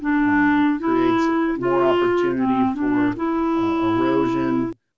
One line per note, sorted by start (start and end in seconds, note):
0.00 0.79 D4
0.79 1.58 E4
1.59 2.35 F4
2.35 2.74 C4
2.74 3.14 D4
3.16 4.73 E4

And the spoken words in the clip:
um, creates more opportunity for uh, erosion.